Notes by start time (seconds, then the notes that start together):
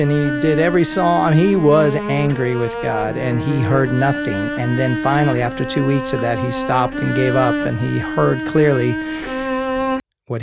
0.01 D4
0.78 D#4
1.53 G#3
2.31 A#3
3.07 D#3
3.84 D4
4.60 D#4
5.38 C4
6.92 D4
7.69 D#4
9.25 C4